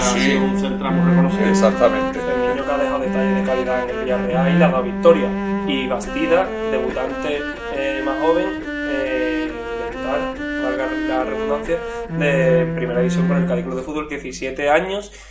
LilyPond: \new Staff \with { instrumentName = "cello" } { \time 4/4 \tempo 4 = 139 g2 f4 g4 | c'4 b4 c'4 g4 | c'8 b8 a8 g8 f4 g4~ | g2 c'4 a4 |
ais8 c'8 d'8 ais8 dis'2 | d'4 dis'4 ais4 c'4 | d'4 dis'4 a4 ais4 | e2 f2 | }